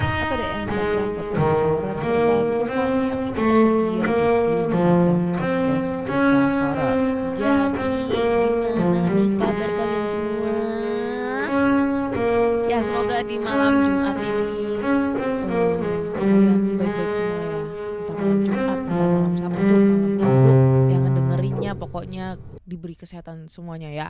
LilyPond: \new Staff \with { instrumentName = "double bass" } { \time 4/4 \tempo 4 = 89 dis'4 gis4 dis4 ais4 | c'4 a4 ais4 f4 | c'4 cis'4 c'4 cis'8 c'8 | ais4 f8 g8 gis2~ |
gis4 cis'4 ais4 gis4 | cis'4 gis4 cis'8 c'8 ais8 gis8 | g4 gis2 g8 c'8 | f4 g4 c2 | }